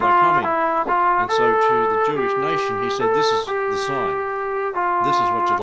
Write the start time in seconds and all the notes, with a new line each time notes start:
0.00 F4
0.43 E4
0.88 F4
1.28 A4
2.15 G4
3.00 A4
3.46 G4
4.74 F4